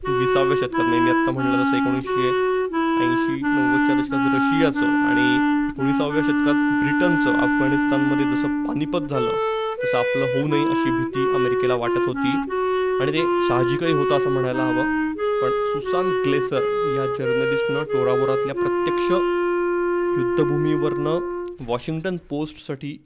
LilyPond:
\new Staff \with { instrumentName = "clarinet" } { \time 4/4 \tempo 4 = 89 fis'4 e'4 cis'4 fis'4 | e'4 d'4 cis'4 d'4~ | d'8 cis'8 d'2.~ | d'4. a'4 b'4 e'8~ |
e'8 fis'4 f'8 cis'8 fis'4 f'8~ | f'8 fis'4 dis'4 gis'4 fis'8~ | fis'8 gis'4 ais'4 gis'4 f'8~ | f'1 | }